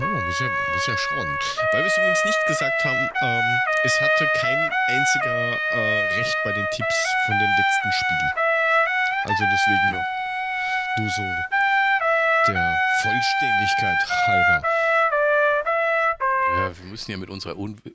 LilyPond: \new Staff \with { instrumentName = "trumpet" } { \time 4/4 \tempo 4 = 115 cis''2. dis''4~ | dis''4 e''4 fis''4 dis''4~ | dis''8 e''8 fis''4 dis''2~ | dis''4 e''8 fis''8 g''4 fis''4 |
e''4 fis''8 g''16 a''16 g''4 fis''4~ | fis''2 g''4 e''4 | fis''4 g''2 f''4 | e''4 d''4 e''4 c''4 | }